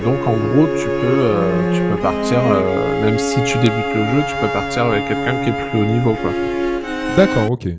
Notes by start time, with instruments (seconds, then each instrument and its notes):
0.00 cello C#3, viola F4, violin G#4 C#5
1.30 cello F3
1.99 cello G#3, viola C4, violin D#5
2.65 viola C#4, cello C#4, violin F5
3.97 cello C#3
6.16 cello C#4, viola F4
6.81 cello C4, viola D#4, violin F#5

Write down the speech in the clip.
donc en gros tu peux tu peux partir même si tu débutes le jeu tu peux partir avec quelqu'un qui est plus haut niveau quoi. D'accord, ok.